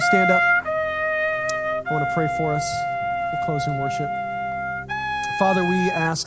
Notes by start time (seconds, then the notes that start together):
0.00 F5
0.64 D#5
1.85 F5
4.88 G#5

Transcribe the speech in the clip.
stand up? I want to pray for us. We'll close in worship. Father, we ask